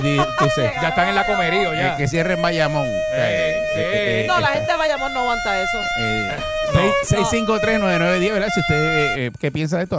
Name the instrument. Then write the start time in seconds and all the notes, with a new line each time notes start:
violin
0.00 D#5
0.72 F5
2.13 D#5
4.95 F5
6.38 D#5
6.70 C#5
7.07 D#5
8.46 F5